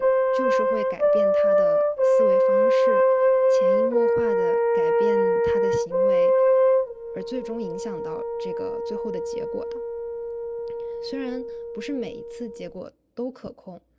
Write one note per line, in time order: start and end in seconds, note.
0.00 0.98 C5
0.99 1.97 D5
1.97 3.91 C5
3.91 5.88 A#4
5.90 6.86 C5
6.86 12.76 A#4